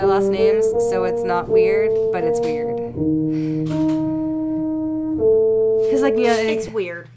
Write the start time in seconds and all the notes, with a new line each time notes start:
0.00 G3
0.37 A3
0.72 A#3
1.48 A3
2.19 A#3
2.96 D#3
3.69 D#4
5.18 A3